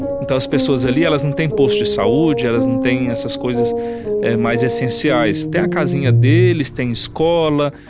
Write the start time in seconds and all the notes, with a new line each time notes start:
0.00 C#4
0.51 C4
0.99 C#4
1.50 G#3
2.01 A#3
2.55 C4
3.04 C#4
3.53 A#3
4.03 G#3
4.54 A#3
5.04 D#3
5.55 F3
6.03 A#2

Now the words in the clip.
Então as pessoas ali, elas não têm posto de saúde, elas não têm essas coisas é, mais essenciais. Tem a casinha deles, tem escola,